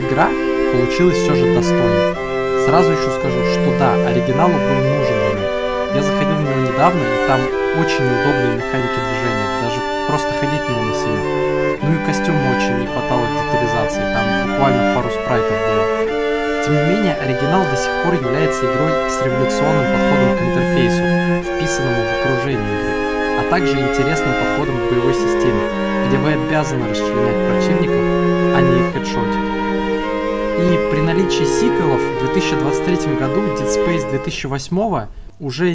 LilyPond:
<<
  \new Staff \with { instrumentName = "violin" } { \time 4/4 \tempo 4 = 56 c''4. d''8 e''4 d''4~ | d''2 e''8 fis''8 g''4 | a''2. g''4 | a''4 g''8 f''8 e''4 f''4 |
g''4 e''4 f''4 gis''4 | g''4 gis''4 f''4 cis''4~ | cis''4 c''4 cis''4 ais'4 | c''4 ais'2 c''4 | }
  \new Staff \with { instrumentName = "violin" } { \time 4/4 g'4 a'8 b'8 c''2 | b'8 c''8 d''4 c''4 b'4 | e''4 d''4. c''8 b'4 | d''2 cis''4 d''4~ |
d''4 c''2. | cis''4 gis'2 ais'4~ | ais'4 gis'2 ais'4~ | ais'8 gis'4. g'4 gis'4 | }
  \new Staff \with { instrumentName = "viola" } { \time 4/4 e'4 f'4 g'4 a'4 | g'1~ | g'2 fis'4 d'4~ | d'4~ d'16 cis'16 d'8 a'2 |
g'2 c'4 f'4~ | f'4 dis'4 cis'8 dis'8 f'4 | dis'2 f'4 dis'4~ | dis'4 f'4 dis'2 | }
  \new Staff \with { instrumentName = "cello" } { \time 4/4 c'4 f4 c4 f4 | g8 a8 b8 g8 c'8 d'8 e'8 d'8 | c'4 d'4 d4 g4 | d4 g4 a4 d'4 |
b4 c'4 gis8 g8 f4 | ais4 c'4 cis'8 c'8 ais8 gis8 | g8 dis8 gis8 fis8 f4 g4 | gis4 cis4 dis4 gis4 | }
>>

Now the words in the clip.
игра, получилось все же достойно. Сразу еще скажу, что да, оригиналу был нужен ремейк– я заходил в него недавно, и там очень неудобные механики движения, даже просто ходить невыносимо. Ну и костюму очень не хватало детализации, там буквально пару спрайтов было. Тем не менее, оригинал до сих пор является игрой с революционным подходом к интерфейсу, вписанному в окружение игры, а также интересным подходом к боевой системе, где вы обязаны расчленять противников, а не их хедшотить. И при наличии сиквелов в 2023 году Dead Space 2008 уже